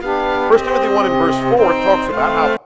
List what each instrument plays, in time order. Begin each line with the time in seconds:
0.00 cello B3, saxophone D4 G4, oboe F5
0.53 cello C4, saxophone C4, oboe D#5
1.05 cello C3
1.55 cello C4, saxophone D#4 C5, oboe G5
2.11 cello A3, saxophone C4, oboe F5